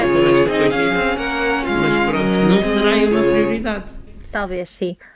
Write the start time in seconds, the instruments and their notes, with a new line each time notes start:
0.00 cello C#3, viola F4, violin G#4 C#5
0.48 cello C4, viola D#4, violin D#5
0.70 cello C#4, viola C#4, violin F5
0.94 cello C4
1.16 cello A#3, violin A#4 F#5
1.63 cello G#3, violin F4 F5
2.13 cello F#3, violin A#4 D#5
2.61 cello G#3, viola C4, violin G#4
3.10 cello C#3, viola F4, violin C#5